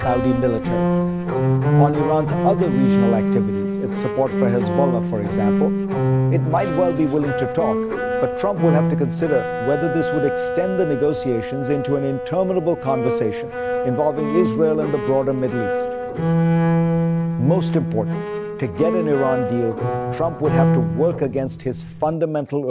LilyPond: \new Staff \with { instrumentName = "double bass" } { \time 4/4 \tempo 4 = 91 c'4 f4 c8 d8 dis8 f8 | g2 gis8 g8 f4 | g4 c4 c'4 b8 a8 | b4 e4 b2~ |
b2.~ b8 ais8~ | ais8 b4 a4 gis4 b8~ | b8 e2. gis8~ | gis8 a8 b4 b,4 e4 | }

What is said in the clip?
Saudi military. On Iran's other regional activities, its support for Hezbollah, for example, it might well be willing to talk, but Trump will have to consider whether this would extend the negotiations into an interminable conversation involving Israel and the broader Middle East. Most important, to get an Iran deal, Trump would have to work against his fundamental